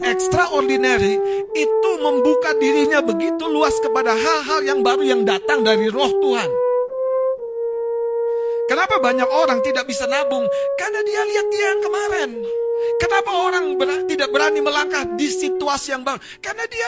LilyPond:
\new Staff \with { instrumentName = "horn" } { \time 4/4 \tempo 4 = 122 fis'4 g'2 a'4 | b'4 a'4 e'4 a'4~ | a'4 g'2 a'4 | g'4 b'4 c''4 ais'4~ |
ais'2 c''2 | cis''2 gis'2~ | gis'4 ais'2 fis'4~ | fis'4 gis'4 fis'8 f'8 fis'4 | }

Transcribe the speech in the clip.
extraordinary itu membuka dirinya begitu luas kepada hal-hal yang baru yang datang dari roh Tuhan. Kenapa banyak orang tidak bisa nabung? Karena dia lihat dia yang kemarin. Kenapa orang ber tidak berani melangkah di situasi yang baru? Karena dia